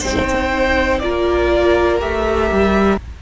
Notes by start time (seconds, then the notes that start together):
0.00 C4 D#4 C5 G5
0.99 A#3 F4 A#4 D5
1.99 A3 G4 E5
2.51 G3